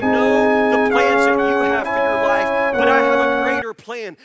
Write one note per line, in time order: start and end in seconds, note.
0.00 0.91 C4
0.00 0.90 D#4
0.00 1.82 G#4
0.00 0.90 G#5
0.90 1.81 C#4
0.90 2.73 C#4
0.90 1.35 F5
1.37 1.83 F#5
1.82 2.73 E4
1.82 3.62 C#5
1.82 2.73 G#5
2.73 3.62 A#3
2.73 3.62 C#4
2.73 3.62 F#5